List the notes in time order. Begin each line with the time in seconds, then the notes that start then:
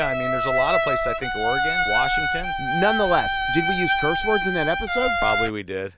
0.00 E5
1.21 F#5
2.43 G5
4.87 F5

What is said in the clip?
I mean, there's a lot of places. I think Oregon, Washington. Nonetheless, did we use curse words in that episode? Probably we did.